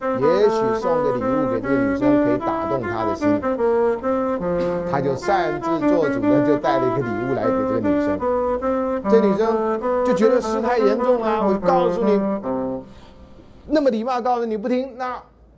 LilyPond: \new Staff \with { instrumentName = "bassoon" } { \time 4/4 \tempo 4 = 150 c'8 b8 a4 b4 c'4 | cis'4 d'4 e'4 f'8 e'8 | d'8 c'8 ais4 c'4 f4~ | f4 f'4 e'8 d'8 cis'8 d'8~ |
d'8 e'4 f'4 c'4 d'8~ | d'8 b4 c'4 g4 a8~ | a8 b4 c'8 a8 b8 c'8 b8 | a8 g8 f4 g4 c4 | }